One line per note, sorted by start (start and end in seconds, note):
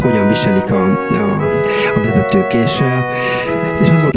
0.00 0.68 B3
0.00 0.70 D#4
0.00 1.39 F#4
0.00 0.68 B4
0.68 1.36 A#3
0.68 1.39 C#4
0.68 1.39 C#5
1.39 2.07 G#3
1.39 2.07 G#4
1.39 2.08 B4
1.39 2.76 E5
2.07 2.73 A#3
2.07 3.45 F#4
2.07 2.76 C#5
2.73 3.42 B3
2.73 4.12 B4
2.73 3.45 D#5
3.45 4.12 E3
3.45 4.12 G#4
3.45 4.12 E5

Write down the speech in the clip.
hogyan viselik a, a, a vezetők. És, e, és az volt